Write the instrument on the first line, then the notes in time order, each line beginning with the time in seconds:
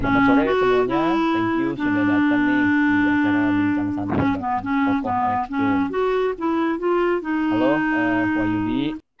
clarinet
0.01 C#4
0.44 F#4
0.87 E4
1.76 D4
4.14 C#4
4.39 B3
4.62 C#4
5.02 B3
5.49 C#4
5.90 F#4
6.38 E4
6.78 F4
7.21 D#4